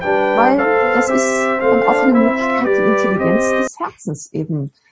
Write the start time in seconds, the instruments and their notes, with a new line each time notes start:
0.00 tuba G3, trombone D4, horn B4, trumpet G5
0.55 tuba A3, trombone A4, horn C5, trumpet F5
0.81 tuba B3
1.06 tuba C4, trombone G4, trumpet E5
1.59 tuba A3, trombone C4, trumpet F5
1.83 trombone D4
2.13 tuba C4, trombone E4, trumpet E5
2.39 trombone F4
2.63 tuba G3, trombone G4, horn B4, trumpet D5
3.18 tuba C4, horn C5, trumpet D#5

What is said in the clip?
weil das ist dann auch eine Möglichkeit, die Intelligenz des Herzens eben